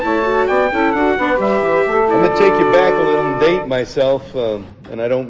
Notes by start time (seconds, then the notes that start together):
0.00 A3 E4 C#5 A5
0.22 F#4
0.47 B3 D5 G5
0.70 C#4 E4 A4
0.92 D4 F#4 F#5
1.17 B3 D4 B4
1.36 G3 G4 E5
1.60 E3
1.86 A3 A4
2.08 E4 D5
2.31 D3 F#4